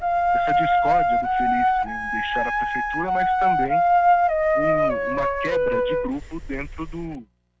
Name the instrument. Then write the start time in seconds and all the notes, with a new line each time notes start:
flute
0.00 F5
1.22 F#5
1.85 G#5
3.05 F#5
3.68 F5
4.28 D#5
4.89 C#5
5.49 B4